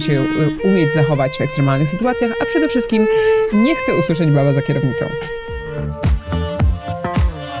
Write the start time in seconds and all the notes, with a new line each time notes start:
0.00 D#4
0.59 A#4
1.15 C5
2.04 A#4
2.92 A4
3.52 C5
4.08 A#4